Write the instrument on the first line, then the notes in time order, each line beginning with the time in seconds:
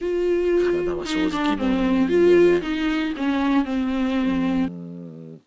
viola
0.01 F4
1.05 D#4
1.32 D4
1.58 C4
2.09 F4
2.61 D#4
3.16 C#4
3.65 C4